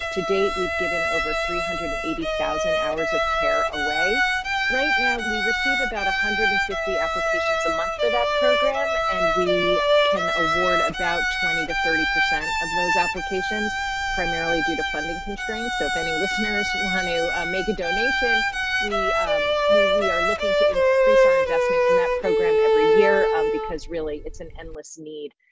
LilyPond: \new Staff \with { instrumentName = "violin" } { \time 4/4 \tempo 4 = 81 e''2. dis''4 | e''4 fis''4 g''4 fis''4 | g''4 e''4.~ e''16 d''4 e''16~ | e''8. d''4 e''4 fis''4 g''16~ |
g''8. a''4 g''2~ g''16~ | g''8. fis''2.~ fis''16 | g''4 fis''8 e''8 d''4 e''8 d''8 | c''4 b'4 a'2 | }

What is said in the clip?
To date, we've given over 380,000 hours of care away. Right now, we receive about 150 applications a month for that program, and we can award about 20 to 30% of those applications, primarily due to funding constraints. So, if any listeners want to uh, make a donation, we, um, we, we are looking to increase our investment in that program every year um, because really it's an endless need